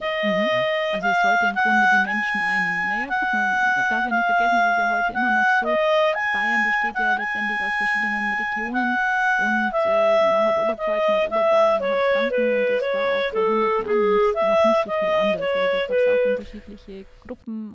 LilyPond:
\new Staff \with { instrumentName = "clarinet" } { \time 4/4 \tempo 4 = 117 dis''2 f''4 fis''4 | gis''2 fis''2 | f''2 fis''4 dis''4 | gis''4. fis''8 gis''2~ |
gis''4 fis''2 e''4~ | e''4 dis''4 e''4 cis''4 | b'4 cis''4 a'4 gis'4 | e''4 dis''4 cis''4 b'4 | }